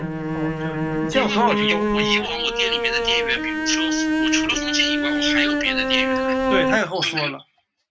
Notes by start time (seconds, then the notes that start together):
0.00 D#3
1.12 G#3
2.24 A#3
3.36 D#4
4.53 D4
5.64 C4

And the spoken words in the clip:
哦，就你你现在有多少只动？我以往我店里面的店员，比如说我除了封建以外，我还有别的店员来。对他也和我说了，